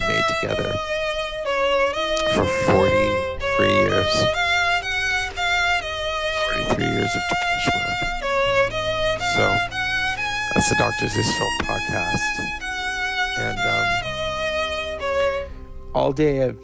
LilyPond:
\new Staff \with { instrumentName = "violin" } { \time 4/4 \tempo 4 = 124 e''4 dis''2 cis''4 | dis''4 c''2 cis''4 | dis''4 f''4 fis''4 f''4 | dis''2 f''2~ |
f''4 cis''4 dis''4 f''4 | fis''4 gis''2 ais''4 | gis''2 fis''2 | f''4 dis''2 cis''4 | }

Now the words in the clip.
made together for 43 years. 43 years of Depeche Mode. So that's the Doctor Zeus Film Podcast. And um, all day I've